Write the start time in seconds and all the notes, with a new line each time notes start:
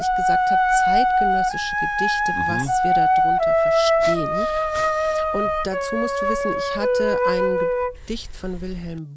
0.00 F#5
1.49 G#5
2.66 F#5
3.39 E5
4.14 D#5
5.71 C#5
6.79 B4